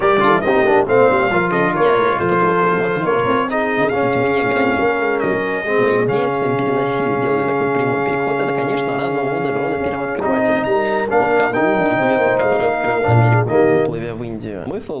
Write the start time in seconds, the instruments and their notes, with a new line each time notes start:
0.00 tuba G3, trombone G4, horn A#4, trumpet D5
0.19 trombone F4, horn A4
0.40 tuba C4, horn G4, trumpet D#5
0.48 trombone D#4
0.64 tuba A#3, trombone D4
0.87 tuba A3, trombone C4, horn C5, trumpet F5
1.10 tuba G3
1.30 tuba F3, trombone F4, horn A#4
1.51 horn A4, trumpet D#5
1.73 tuba A#3, horn A#4, trumpet C#5
2.18 tuba F3, horn A4, trumpet C5
3.04 tuba A#3, horn A#4, trumpet C#5
3.25 tuba C4
3.49 trombone D#4, horn G#4, trumpet D#5
3.89 trombone C#4, tuba C#4, trumpet F5
4.54 tuba C4
4.79 tuba A#3, horn A#4
5.00 tuba G#3
5.19 tuba F#3, trumpet D#5
5.63 tuba G#3, trombone C4, horn G#4
6.06 tuba C#3, trombone C#4, trumpet F5
9.80 tuba C#4
10.21 tuba C4, trombone D#4, trumpet D#5
10.63 tuba G3, horn A#4, trumpet A#5
11.09 tuba A#3, trombone D4, trumpet F5
11.52 tuba D#4, trombone D#4, trumpet G5
11.77 tuba D4
11.97 tuba C4, horn C5
12.17 tuba A#3
12.38 tuba G#3, trumpet F5
12.60 tuba A#3, horn A#4
13.02 tuba A#2, trombone D4
13.29 horn G#4
13.47 tuba D#3, trombone A#3, horn G4, trumpet D#5